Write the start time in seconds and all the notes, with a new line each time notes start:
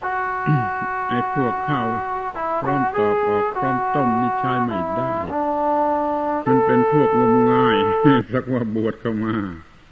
0.02 F#4
2.34 E4
2.66 F#4
2.93 G#4
3.55 F#4
4.69 E4
5.29 D4
6.45 A4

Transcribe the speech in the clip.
ไอ้พวกข้าวพร้อมตอกออกพร้อมต้มนี่ใช้ไม่ได้มันเป็นพวกงมง่ายสักว่าบวชเข้ามา